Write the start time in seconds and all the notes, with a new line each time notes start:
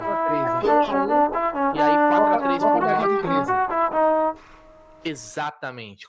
0.00 E4
0.66 D4
0.88 C#4
1.08 D4
1.34 E4
1.54 C#4
1.76 D4
2.39 C#4
2.59 D4
2.80 F#4
3.01 G4
3.26 C#4
3.47 F#4
3.70 E4
3.91 D#4